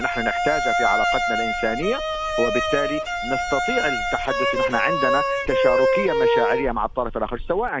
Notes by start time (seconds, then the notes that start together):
0.00 F5
1.82 D#5
3.05 F5
4.28 C#5
4.54 C5
4.71 C#5
5.48 C5
6.06 A#4